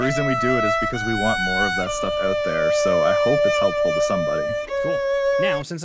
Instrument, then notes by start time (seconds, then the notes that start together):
violin
0.00 E5
0.92 F#5
1.85 D5
4.68 C#5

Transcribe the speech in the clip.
reason we do it is because we want more of that stuff out there. So I hope it's helpful to somebody. Cool. Now, since